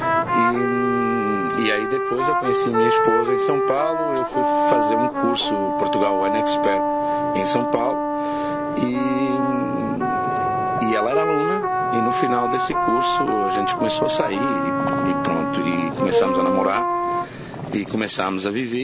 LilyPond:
\new Staff \with { instrumentName = "trombone" } { \time 4/4 \tempo 4 = 111 e'8 f'8 g'2. | f'8 g'8 a'4 g'4 e'4 | d'4. cis'8 d'2~ | d'1~ |
d'8 cis'2 fis'4.~ | fis'8 gis'4 fis'2 f'8~ | f'8 fis'4 dis'4 cis'4.~ | cis'4. c'16 ais16 c'4 f'4 | }